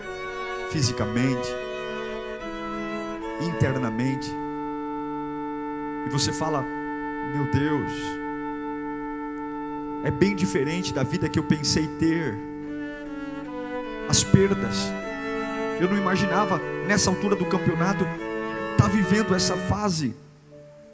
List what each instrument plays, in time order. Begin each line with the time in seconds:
0.00 cello A#3, clarinet F#4, oboe C#5, violin F#5
0.81 cello B3, oboe B4, violin D#5
1.60 cello A3
2.39 cello G#3, clarinet E4, violin E5
3.19 cello A3, oboe A4, violin C#5
3.97 cello D3, clarinet D4, violin F#5
12.67 cello D4
13.06 cello C#4
13.45 cello B3, oboe B4
13.84 cello A3
14.23 cello G3, violin E5
15.03 cello A3, clarinet C#4, oboe A4
15.81 cello D3, clarinet F#4, violin D5
16.59 violin B4
17.40 cello E3, clarinet E4, oboe G#4
18.17 cello A3, oboe A4, violin C#5
18.59 cello G#3
18.98 cello F#3, clarinet F#4, violin D#5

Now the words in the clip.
fisicamente, internamente. E você fala: Meu Deus, é bem diferente da vida que eu pensei ter. As perdas. Eu não imaginava nessa altura do campeonato estar tá vivendo essa fase.